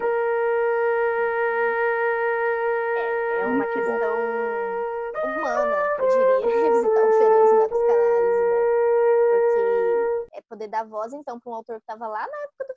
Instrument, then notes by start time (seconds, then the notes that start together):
horn
0.00 A#4
5.14 D#5
5.55 D5
5.99 C5
6.42 A#4
6.83 A4
7.71 A#4